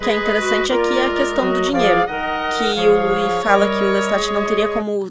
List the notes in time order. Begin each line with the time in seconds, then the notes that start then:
0.00 G#3 G#4 B4 D#5
0.38 F#4
0.67 A#3 F4 A#4 D5
1.05 G#3
1.36 F#3 F#4 D#5
1.71 F3 G#4 D5 F5
2.06 D#3 A#4 D#5 F#5
2.74 F3 G#4 C#5 F5
3.45 G3 A#4 D#5
4.13 G#3 G#4